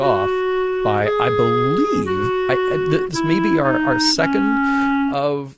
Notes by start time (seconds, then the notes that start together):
0.00 F#4
1.03 G#4
2.05 F#4
3.12 E4
3.61 D#4
4.16 C#4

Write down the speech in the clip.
off by, I believe, I, this may be our, our second of